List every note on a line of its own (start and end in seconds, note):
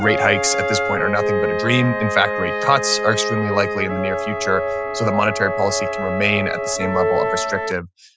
0.00 0.97 C#4
0.00 6.79 G#4
0.00 0.98 C#5
0.00 0.97 F5
0.97 3.88 G#3
0.97 3.87 C5
0.97 3.87 D#5
3.87 6.78 C#4
3.87 7.71 C#5
3.87 7.71 E5
6.79 7.71 A3
6.79 7.71 A4